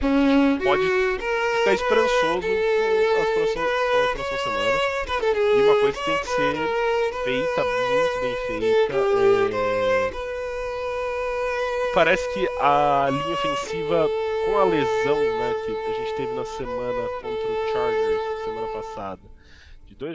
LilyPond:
\new Staff \with { instrumentName = "violin" } { \time 4/4 \tempo 4 = 101 cis'4 fis'4 ais'4 b'4 | a'2 b'4 cis''4~ | cis''8 b'16 a'16 gis'4 cis''8 b'8 ais'4 | b'2~ b'8 a'8 g'4 |
c''4 b'2.~ | b'2 cis''4 a'4~ | a'1 | b'4 a'2. | }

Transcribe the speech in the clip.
a gente pode ficar esperançoso as próximas, com a próxima semana. E uma coisa que tem que ser feita, muito bem feita, é... Parece que a linha ofensiva com a lesão né, que a gente teve na semana contra o Chargers, semana passada, de dois